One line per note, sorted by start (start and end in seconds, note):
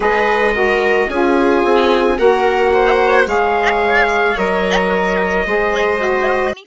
0.00 1.06 G#3
0.00 0.54 G#4
0.00 0.54 B4
0.00 1.09 D#5
0.54 1.08 F#4
0.54 1.08 A#4
1.08 1.63 C#4
1.08 2.17 F4
1.08 2.17 G#4
1.08 2.18 G#5
1.63 2.18 C4
2.17 3.26 A#3
2.17 3.25 F#4
2.17 2.72 A#4
2.17 3.27 F#5
2.72 3.27 C5
3.25 4.35 G#3
3.25 4.35 G#4
3.25 5.45 C#5
3.25 4.37 F5
4.36 5.45 F#3
4.36 5.45 A#4
4.36 6.53 D#5
5.45 6.53 G#3
5.45 5.97 G#4
5.45 6.53 C5
5.97 6.52 F#4